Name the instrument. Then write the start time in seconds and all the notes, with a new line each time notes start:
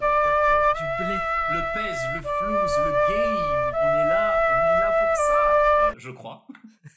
flute
0.00 D5
0.73 E5
2.24 D5
3.72 E5
5.16 D5